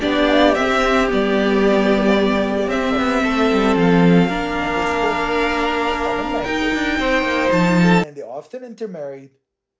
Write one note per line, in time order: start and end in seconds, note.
0.00 0.56 B3
0.00 0.54 D4
0.00 3.21 G4
0.00 0.54 D5
0.54 1.08 C4
0.54 1.10 C4
0.54 1.08 E5
1.08 2.67 G3
1.08 2.69 B3
1.08 2.69 D5
2.67 2.94 C4
2.67 4.29 C4
2.67 3.76 E5
2.97 3.23 B3
3.23 3.51 A3
3.23 4.28 A4
3.52 3.75 G3
3.75 4.29 F3
3.75 6.43 F5
4.28 6.43 A#3
4.28 6.44 D4
4.28 6.95 A#4
6.43 8.04 D#4
6.43 6.74 D#4
6.43 7.50 G5
6.74 6.99 D4
6.99 7.22 C4
6.99 7.79 C5
7.22 7.49 A#3
7.51 8.04 F3
7.51 8.04 A5
7.82 8.04 A4